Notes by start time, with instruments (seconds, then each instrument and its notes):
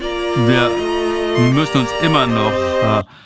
0.00 cello A#3, viola F4, violin D5 A#5
0.76 cello A3, violin D#5
1.34 violin C6
1.50 cello A#3, viola G4, violin D5 A#5
2.28 cello C4, violin C5 D#5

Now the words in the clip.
wir müssen uns immer noch äh,